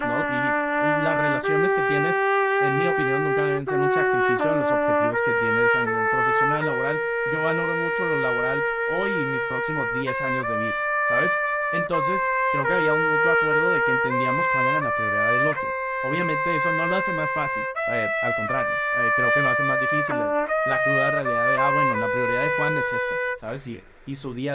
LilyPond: \new Staff \with { instrumentName = "trumpet" } { \time 4/4 \tempo 4 = 82 d'2 g'2~ | g'4 fis'4 d'4 ais'4 | a'4 ais'2.~ | ais'4.~ ais'16 c''8 d''4.~ d''16~ |
d''16 c''4 ais'2 c''8.~ | c''16 d''4 c''2~ c''8.~ | c''16 e''4 d''2~ d''16 d'8 | dis''4 d''8 c''8 b'2 | }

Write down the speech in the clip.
¿no? Y las relaciones que tienes, en mi opinión, nunca deben ser un sacrificio en los objetivos que tienes a nivel profesional, laboral. Yo valoro mucho lo laboral hoy y mis próximos 10 años de vida, ¿sabes? Entonces, creo que había un mutuo acuerdo de que entendíamos cuál era la prioridad del otro. Obviamente eso no lo hace más fácil, eh, al contrario, eh, creo que lo hace más difícil el- la cruda realidad de, ah, bueno, la prioridad de Juan es esta, ¿sabes? Y, y su día